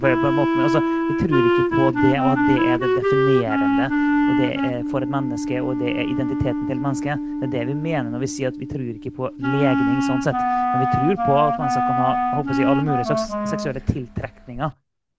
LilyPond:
\new Staff \with { instrumentName = "clarinet" } { \time 4/4 \tempo 4 = 140 e'2. f'4 | e'8 d'8 c'8 d'8 e'8 fis'8 g'4 | cis'4 d'4. cis'8 d'4~ | d'1~ |
d'1~ | d'2 cis'2 | b2 ais4 b4~ | b4 cis'4 b8 a8 gis4 | }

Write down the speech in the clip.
på, en måte. Altså, vi tror ikke på det, og at det er det definerende og det er for et menneske, og det er identiteten til et menneske. Det er det vi mener når vi sier at vi tror ikke på legning sånn sett. Men vi tror på at mennesker kan ha håper jeg, alle mulige slags seksuelle tiltrekninger.